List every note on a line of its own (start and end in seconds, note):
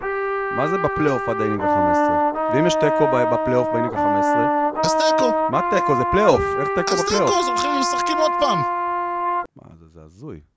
0.01 1.59 G4
1.59 2.34 D4
2.34 3.92 D#4
3.94 4.73 D4
4.75 5.53 D#4
5.53 6.32 F4
6.32 7.11 G4
7.12 9.46 F4